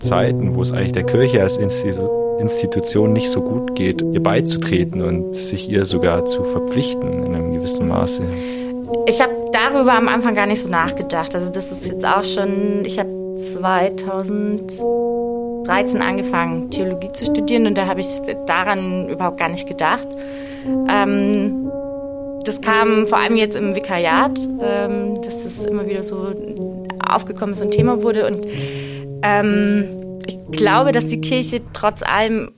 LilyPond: \new Staff \with { instrumentName = "tuba" } { \time 4/4 \tempo 4 = 61 b,4 b4 ais4 b4 | e4 fis4 b2~ | b4 ais4 b4 cis'4 | fis2. ais4 |
b4 cis'8 d'8 cis'2~ | cis'4 c'4 cis'4 gis4 | cis'8 c'8 ais4 gis4 fis4 | gis4 cis4 fis4 dis4 | }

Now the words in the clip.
Zeiten, wo es eigentlich der Kirche als Institu Institution nicht so gut geht, ihr beizutreten und sich ihr sogar zu verpflichten in einem gewissen mhm. Maße? Ich habe darüber am Anfang gar nicht so nachgedacht. Also das ist jetzt auch schon, ich habe 2000 13 angefangen, Theologie zu studieren und da habe ich daran überhaupt gar nicht gedacht. Ähm, das kam vor allem jetzt im Vikariat, ähm, dass das immer wieder so aufgekommen ist und Thema wurde. Und ähm, ich glaube, dass die Kirche trotz allem